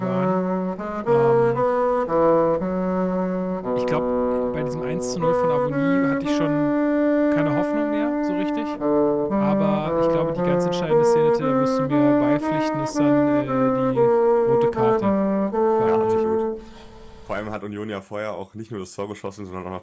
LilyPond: \new Staff \with { instrumentName = "bassoon" } { \time 4/4 \tempo 4 = 116 fis4. gis8 ais4 b4 | e4 fis2 b,4~ | b,2 b4 cis'4 | d'1~ |
d'4 d4 g4 e4 | f4 ais4 c'4 d'4 | dis'4 d'4 c'4 ais4~ | ais8 a8 g4 a2 | }